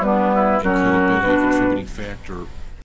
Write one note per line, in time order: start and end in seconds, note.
0.00 0.59 G3
0.00 0.61 B3
0.00 0.34 D4
0.00 0.61 B4
0.34 0.63 E4
0.62 1.22 F#3
0.62 1.22 C#4
0.62 1.82 F#4
0.62 1.21 A#4
1.21 1.81 B2
1.21 1.82 D4
1.21 1.81 B4